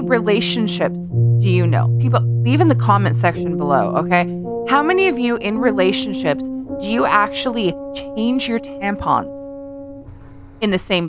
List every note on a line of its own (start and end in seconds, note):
0.00 1.11 F3
1.11 3.33 A#2
3.34 4.44 F3
4.44 5.55 A#3
5.55 6.66 C4
6.68 10.02 C#4